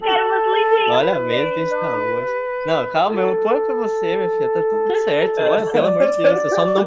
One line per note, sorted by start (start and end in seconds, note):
0.00 1.01 A4
1.01 3.05 B4
3.06 5.84 A4
5.84 6.86 D5